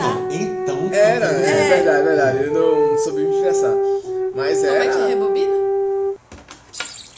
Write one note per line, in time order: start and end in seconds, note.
0.00 1.24 F#4
1.26 2.47 G4
2.47 3.09 A4
3.09 4.01 G4
4.03 4.32 F#4
4.32 6.16 G4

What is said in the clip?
não. Então, Era, é verdade, verdade. Eu não, não soube me expressar. Mas Como é que era. rebobina?